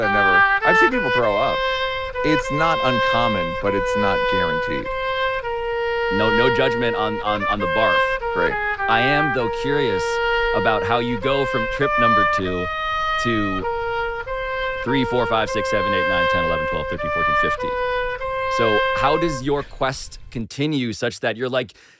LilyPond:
\new Staff \with { instrumentName = "oboe" } { \time 4/4 \tempo 4 = 99 g'4 a'8 b'8 c''4. b'8 | c''2 b'2 | c''4 ais'2. | c''16 d''16 c''4 ais'8 gis'8 g'4 ais'8~ |
ais'2~ ais'8 c''4 d''8~ | d''8 dis''2 ais'4 c''8~ | c''8 ais'4 c''2~ c''8 | d''4 b'4 c''2 | }